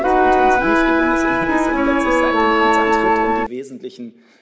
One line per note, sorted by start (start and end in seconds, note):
0.00 0.60 D#4
0.00 0.58 F#4
0.00 1.76 B4
0.00 0.60 F#5
0.60 1.46 E4
0.60 3.47 E4
0.60 2.33 G#5
1.46 1.72 D#4
1.72 2.01 C#4
1.72 3.47 C#5
2.03 2.31 B3
2.31 3.46 A3
2.31 3.47 A5